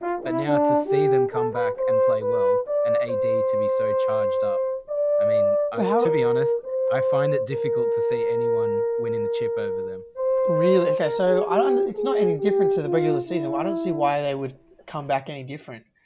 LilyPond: \new Staff \with { instrumentName = "horn" } { \time 4/4 \tempo 4 = 136 f'8 e'8 d'4 g'4 a'8 b'8 | c''4 b'4 d''4 c''4~ | c''2. d''4~ | d''4 ais'2 c''4~ |
c''4 ais'2.~ | ais'2. c''4~ | c''4 ais'8 gis'8 g'4 gis'4 | g'4 f'4 e'2 | }